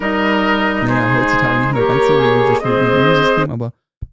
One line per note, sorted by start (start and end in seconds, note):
0.00 0.85 G3
0.00 1.73 D#4
0.00 0.87 A#4
0.00 0.88 D#5
0.87 1.75 G#3
0.87 1.74 G#4
0.87 1.72 C5
1.72 2.61 A#3
1.72 2.61 G4
1.72 2.16 A#4
1.72 2.61 C#5
2.17 2.58 G#4
2.58 3.46 C4
2.58 3.46 G#4
2.58 3.46 C5
2.58 3.45 D#5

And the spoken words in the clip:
naja, heutzutage nicht mehr ganz so wegen dem verschulten Unisystem, aber